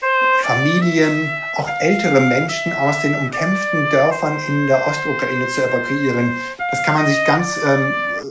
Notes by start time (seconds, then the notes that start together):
0.02 C5
0.43 D5
0.81 E5
1.67 F5
2.48 E5
3.31 D5
4.11 C5
6.59 F5
6.97 D#5
7.38 D5